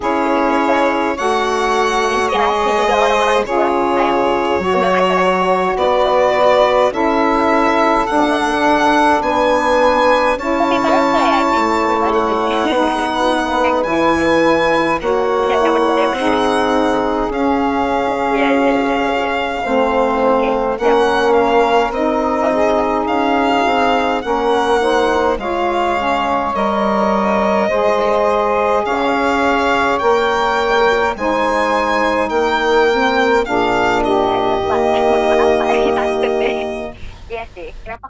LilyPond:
<<
  \new Staff \with { instrumentName = "violin" } { \time 4/4 \tempo 4 = 52 cis''4 fis''4 dis''4 cis''4~ | cis''4 d''4 e''4 fis''4 | gis''4 a''4. fis''4. | gis''4 fis''2 f''4~ |
f''2 fis''8 f''8 dis''4 | f''4 fis''4 f''4 dis''4~ | dis''4 f''4 g''4 gis''4 | g''4 f''8 dis''2~ dis''8 | }
  \new Staff \with { instrumentName = "saxophone" } { \time 4/4 gis'4 cis''4. c''8 gis'4 | cis''4 b'4 a'2 | b'4 cis''2 b'4~ | b'4 cis''4 gis'2~ |
gis'4 c''4 ais'4. gis'8~ | gis'4 ais'8 c''8 cis''2 | c''4 cis''2 c''4 | ais'4 gis'8 g'2~ g'8 | }
  \new Staff \with { instrumentName = "saxophone" } { \time 4/4 e'4 fis'4 gis'4 f'4 | fis'2 e'4 d'4~ | d'4 e'2 dis'4 | e'4 fis'8 e'8 dis'4 cis'4~ |
cis'4 c'4 cis'4 dis'4~ | dis'4 cis'8 dis'8 f'8 cis'8 ais'4 | gis'2 ais'4 dis'4~ | dis'8 c'8 d'4 ais2 | }
  \new Staff \with { instrumentName = "bassoon" } { \time 4/4 cis'4 a4 gis4 cis4 | fis4 b4 cis'4 d'4 | b4 cis'4 a4 b4 | e4 ais4 c'4 cis'4~ |
cis'4 a4 ais4 c'4 | cis'8 c'8 ais4 gis4 g4 | gis4 cis'4 ais4 gis4 | ais4 ais,4 dis2 | }
>>